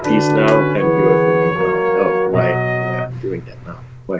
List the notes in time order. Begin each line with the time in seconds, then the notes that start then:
0.00 D3 D4 F#4 B4
0.43 C#4
0.76 E3 B3 G#4 C#5
1.54 F#3 A#3 F#4
2.33 B2 F#3 D#5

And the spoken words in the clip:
piece now." And you were thinking, "Oh no, why why I'm doing that now? Why